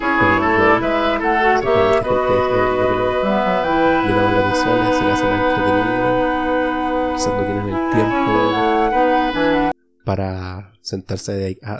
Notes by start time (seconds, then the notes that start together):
0.00 C#4 E4 G#4 C#5
0.17 B3
0.38 A3 A4
0.59 D5
0.80 G#3 B4 E5
1.19 A3 A4 F#5
1.41 F#4
1.60 A#3 G4 C#5 E5
2.02 B3 F#4 B4 D#5
3.22 G3 B3 E5
3.44 F#3
3.62 E3 E4 G5
4.01 B3 F#5
4.45 D#4
7.68 E4 G#5
7.90 D#4
8.09 C#4 C#5
8.31 B3
8.50 A3 F#5
8.91 B3 D#4 B4
9.31 E3 D4 G#5
9.52 F#5